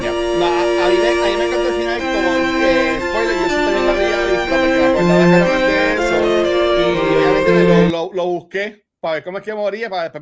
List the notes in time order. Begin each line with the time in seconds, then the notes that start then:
0.00 A#3 F4 D5 A#5
1.97 C4 E4 C5 G5
2.99 F4 A5
3.24 E4
3.48 D4 D5
3.72 C4
3.93 A#3 G5
4.47 C4 E4 C5
4.95 F3 F4 A5
5.45 C4 D#4 G5
5.71 A#3
5.95 A3 F4 F5
6.22 D#5
6.43 A#3 D5
6.69 A#4
6.93 D#3 G4 C5
7.43 F3 F4 A4
7.69 D#4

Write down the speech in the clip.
No, a, mí me, a mí me encantó el final, como eh, spoiler, yo sí también lo había visto porque me acordaba que hablaban de eso y obviamente me lo, lo, lo, busqué para ver cómo es que moría, para después